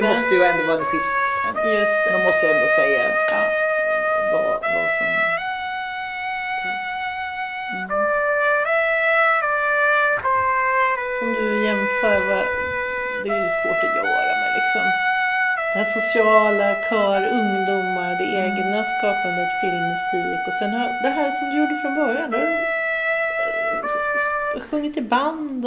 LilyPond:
\new Staff \with { instrumentName = "trumpet" } { \time 4/4 \tempo 4 = 78 b'4 cis''4 dis''2~ | dis''2 e''4 fis''4~ | fis''2~ fis''16 d''4 e''8.~ | e''16 d''4 c''4 b'4.~ b'16~ |
b'4~ b'16 e''4 fis''4.~ fis''16~ | fis''16 e''2 fis''4.~ fis''16~ | fis''1~ | fis''4 e''2 d''4 | }